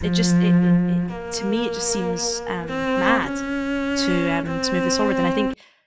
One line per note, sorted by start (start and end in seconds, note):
0.02 1.08 F3
1.08 2.68 A#3
2.68 3.22 C4
3.24 4.45 C#4
4.46 5.54 C4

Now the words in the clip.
It just, it, it, it to me, it just seems um, mad to um, to move this forward. And I think